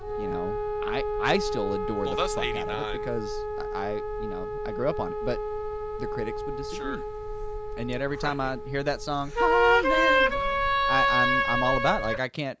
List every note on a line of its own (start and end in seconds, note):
0.00 9.36 G#4
9.36 9.83 A#4
9.83 10.30 C5
10.30 12.17 C#5